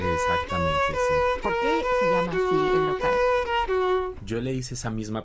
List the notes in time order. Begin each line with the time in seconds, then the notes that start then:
0.00 B4
0.48 C#5
0.93 B4
1.42 A#4
1.82 B4
2.32 F#4
3.00 B4
3.45 A#4
3.68 F#4